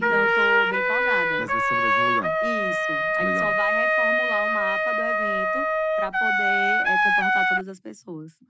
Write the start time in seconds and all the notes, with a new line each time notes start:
0.01 A#4
0.72 B4
1.47 C#5
2.22 D#5
6.12 F#5
6.85 G#5
7.22 F#5